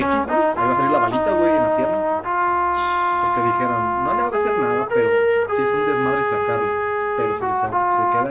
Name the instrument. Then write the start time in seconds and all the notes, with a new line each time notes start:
trombone
0.00 C#4
0.28 D#4
0.56 F4
1.11 D#4
2.24 F4
4.32 G#4
4.90 A#4
5.48 G#4
7.40 F#4
7.71 F4